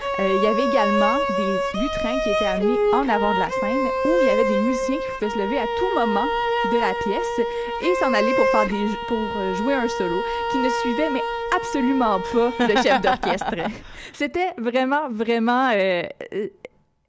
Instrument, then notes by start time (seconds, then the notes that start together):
violin
0.00 C#5
1.74 D#5
2.60 G#4
3.07 A#4
3.49 C5
5.21 A#4
7.81 C5
8.70 A#4